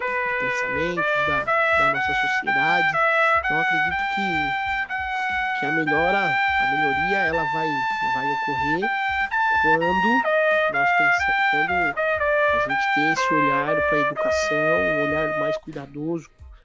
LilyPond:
\new Staff \with { instrumentName = "trumpet" } { \time 4/4 \tempo 4 = 123 b'2 d''4 e''4 | fis''4 g''4 e''4 fis''4 | g''2 fis''2 | g''2. a''4~ |
a''2 g''4 a''4 | ais''4 dis''4 f''4 g''4 | f''8 dis''8 d''4 g''4 c''4 | d''4 dis''2. | }